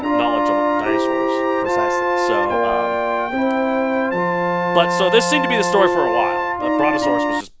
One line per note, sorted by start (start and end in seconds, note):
0.00 0.82 D4
0.00 0.84 F4
0.00 0.84 D5
0.00 1.65 A#5
0.84 1.66 E4
0.84 1.66 G4
0.84 2.48 C5
1.65 2.48 F4
1.65 3.31 F4
1.65 2.47 A5
2.49 3.31 A#3
2.49 3.30 D5
2.49 4.10 G5
3.30 4.11 C4
3.30 4.14 E4
3.30 6.59 C5
4.10 5.76 F3
4.10 7.41 F4
4.10 6.57 A5
5.77 6.59 F4
6.59 7.00 D#4
6.59 7.41 D5
6.59 6.79 A#5
6.79 6.99 A5
7.01 7.41 D4
7.01 7.41 A#5